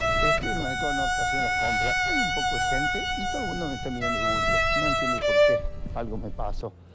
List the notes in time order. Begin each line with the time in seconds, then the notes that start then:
0.00 E5
0.42 F#5
4.01 E5
5.21 D5